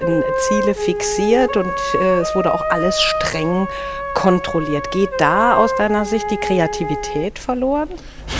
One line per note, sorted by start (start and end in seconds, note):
0.00 0.73 C5
0.75 1.47 G#4
1.47 2.20 C#5
2.20 3.30 D#5
3.31 5.11 C#5
5.11 5.84 C5
5.84 7.31 G#4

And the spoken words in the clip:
Ziele fixiert und äh, es wurde auch alles streng kontrolliert. Geht da aus deiner Sicht die Kreativität verloren?